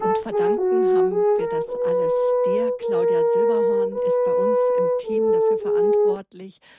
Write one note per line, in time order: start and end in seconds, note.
0.00 0.27 A4
0.31 0.57 G#4
0.57 1.11 F#4
1.11 1.38 G#4
1.38 1.66 A#4
1.68 2.80 B4
2.80 3.91 A#4
3.91 5.03 B4
5.04 5.59 A4
5.59 6.16 G#4